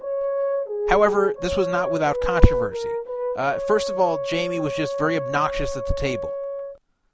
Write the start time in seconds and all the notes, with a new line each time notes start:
0.00 C#5
0.66 G#4
1.35 C#5
2.03 B4
2.71 A#4
3.06 B4
3.37 C#5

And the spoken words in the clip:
However, this was not without controversy. Uh, first of all, Jamie was just very obnoxious at the table.